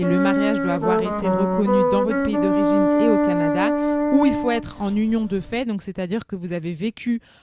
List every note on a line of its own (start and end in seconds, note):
0.00 0.80 C#4
0.80 1.01 A3
1.03 1.22 G#3
1.22 1.64 F#3
1.64 2.06 B3
2.08 2.29 C#4
2.31 4.64 D4